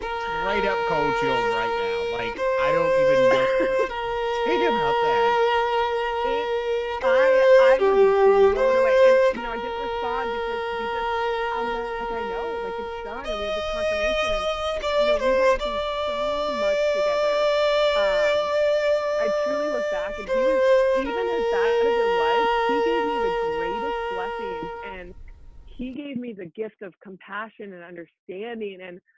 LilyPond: \new Staff \with { instrumentName = "violin" } { \time 4/4 \tempo 4 = 77 ais'2. c''4~ | c''4 ais'2.~ | ais'4 c''4 g'4 c''4 | ais'1~ |
ais'4 dis''2 d''8 c''8 | d''1~ | d''2 c''4 ais'4~ | ais'1 | }